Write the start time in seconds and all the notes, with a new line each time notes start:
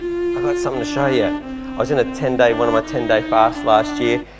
0.00 F4
0.73 D4
1.41 C4
2.47 D4
2.83 D#4
3.54 D4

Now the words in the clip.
I've got something to show you. I was in a 10 day, one of my 10 day fasts last year,